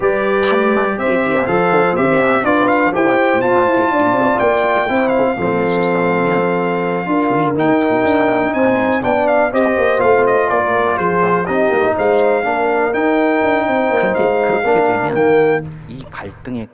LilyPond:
<<
  \new Staff \with { instrumentName = "trumpet" } { \time 4/4 \tempo 4 = 123 d''2 e''4 f''4 | e''4 d''8 f''8 g''4 a''4~ | a''4 g''4. f''4.~ | f''2.~ f''8 g''8~ |
g''4. gis''4 g''8 f''8 dis''8~ | dis''8 f''8 dis''8 d''4 c''4 dis''8~ | dis''8 f''2 g''4.~ | g''4 f''2 g''4 | }
  \new Staff \with { instrumentName = "horn" } { \time 4/4 b'2 c''2~ | c''4 b'4 c''2 | d''2 c''4 a'4~ | a'2~ a'8 ais'4.~ |
ais'4. c''4 d''4 c''8~ | c''4. ais'4 gis'4 g'8~ | g'8 c''4 ais'2~ ais'8 | c''2 ais'2 | }
  \new Staff \with { instrumentName = "trombone" } { \time 4/4 g'2. a'4 | g'4 f'4 g'4 f'4~ | f'2 e'4 c'4~ | c'2~ c'8 f'4 dis'8~ |
dis'2~ dis'8 d'4 g'8~ | g'8 f'2. dis'8~ | dis'4. d'4 dis'4.~ | dis'2 d'4 ais4 | }
  \new Staff \with { instrumentName = "tuba" } { \time 4/4 g2 c'4 f4 | c'4 d'4 e'4 f'8 e'8 | d'8 c'8 ais4 c'4 f4~ | f2~ f8 d'4 dis'8~ |
dis'8 d'4 c'4 b4 c'8 | ais8 a4 ais4 f4 c'8 | ais8 gis4 ais4 dis'4 d'8 | c'8 ais8 gis4 ais4 dis4 | }
>>